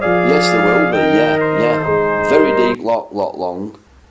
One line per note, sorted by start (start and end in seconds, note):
0.00 0.93 F3
0.00 0.93 G#4
0.00 0.91 D5
0.00 0.92 F5
0.91 1.85 D#3
0.91 1.82 A#4
0.91 1.83 D#5
0.91 1.38 G5
1.40 2.75 C5
1.82 2.31 G#3
1.82 2.74 D#4
1.82 2.31 G#4
2.31 2.75 G3
2.31 2.75 A#4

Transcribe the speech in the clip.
Yes there will be yeah yeah. Very deep loch lot long